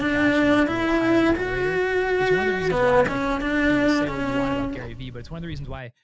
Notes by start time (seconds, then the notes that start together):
0.00 D4
0.66 E4
1.35 F#4
2.71 B3
3.08 C#4
3.41 D4
4.07 C#4